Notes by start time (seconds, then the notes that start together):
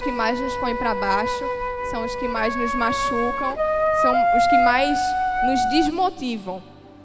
0.00 B4
2.34 C#5
3.56 D#5
4.12 F5
4.72 F#5